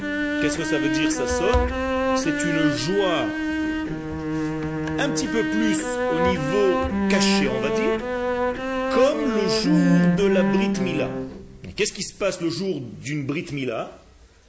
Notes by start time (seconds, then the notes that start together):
0.00 D4
0.58 D#4
1.13 B3
1.69 C4
2.23 D4
2.76 D#4
3.89 D#3
5.24 D#4
5.81 B3
6.36 C4
6.90 G3
7.46 A3
7.99 B3
8.57 C4
9.11 A3
9.63 F3
10.21 G3
10.73 C3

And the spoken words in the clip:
Qu'est-ce que ça veut dire Sasson C'est une joie un petit peu plus au niveau caché, on va dire, comme le jour de la Brit Mila. Qu'est-ce qui se passe le jour d'une Brit Mila?